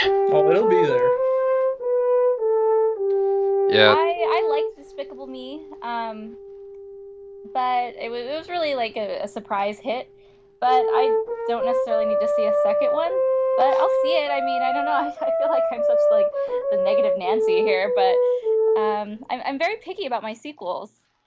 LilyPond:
\new Staff \with { instrumentName = "horn" } { \time 4/4 \tempo 4 = 101 g'4 a'8 b'8 c''4 b'4 | a'4 g'2 a'4 | g'1~ | g'1~ |
g'2 a'4 ais'8 c''8 | d''2 c''2 | f''4. e''4 d''4 cis''16 b'16 | cis''4 a'4 b'4 a'4 | }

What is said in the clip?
Oh, it'll be there. Yeah, I I liked Despicable Me, um, but it was it was really like a, a surprise hit. But I don't necessarily need to see a second one. But I'll see it. I mean, I don't know. I, I feel like I'm such like the negative Nancy here, but um, I'm I'm very picky about my sequels.